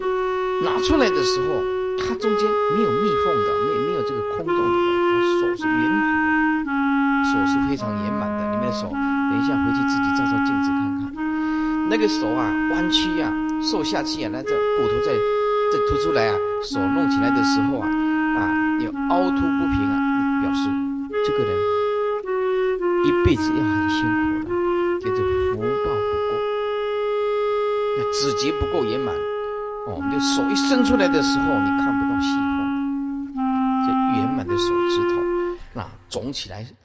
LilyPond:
\new Staff \with { instrumentName = "clarinet" } { \time 4/4 \tempo 4 = 54 fis'2 gis'2 | f'4 dis'4 cis'4 gis4 | cis'2 dis'2~ | dis'4 gis'2 cis'4 |
dis'4 cis'2 gis'4 | fis'8 f'8 dis'4 f'8 fis'8 gis'4~ | gis'2. cis'4~ | cis'2 c'4 f'4 | }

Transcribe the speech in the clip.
拿出来的时候，它中间没有密缝的，没没有这个空洞的东西，他手是圆满的。手是非常圆满的，你们的手，等一下回去自己照照镜子看看，那个手啊弯曲啊，瘦下去啊，那这骨头在在凸出来啊，手弄起来的时候啊啊有凹凸不平啊，那表示这个人一辈子要很辛苦了，就是福报不够，那指节不够圆满哦，你手一伸出来的时候，你看不到细缝的，这圆满的手指头，那肿起来。